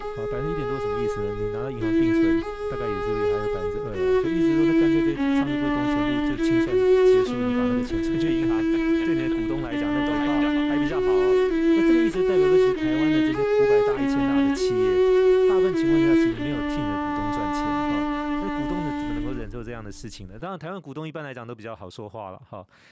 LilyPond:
\new Staff \with { instrumentName = "viola" } { \time 4/4 \tempo 4 = 99 gis'2. e'4 | gis'2~ gis'8 fis'8 e'4~ | e'8 cis'8 d'4. e'8 fis'4 | b4 e'2. |
d'2 fis'4 e'4 | fis'4 dis'4 gis'4 cis'4 | fis'2 e'4 d'4~ | d'1 | }